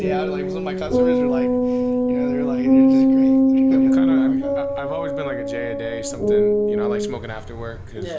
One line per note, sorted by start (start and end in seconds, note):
0.00 0.88 F#3
0.91 2.64 B3
2.64 4.40 C4
4.40 6.17 C#4
6.21 7.09 G#3